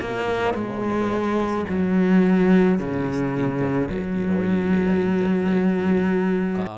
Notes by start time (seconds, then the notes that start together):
0.00 A#3
0.54 G#3
1.68 F#3
2.78 C#3
3.88 F#3